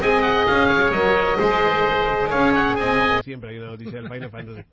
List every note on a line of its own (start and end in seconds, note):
0.00 0.46 C4
0.00 0.93 G#4
0.00 0.68 D#5
0.00 0.22 G#5
0.22 0.45 F#5
0.46 0.91 C#4
0.46 0.91 F5
0.68 1.37 C#5
0.91 1.37 F#3
0.91 1.39 A#4
0.91 2.29 D#5
1.38 2.31 G#3
1.38 3.21 G#4
1.38 2.29 C5
2.29 2.77 C#4
2.29 2.75 C#5
2.29 2.52 F5
2.54 2.75 F#5
2.75 3.21 C4
2.75 3.21 D#5
2.75 3.21 G#5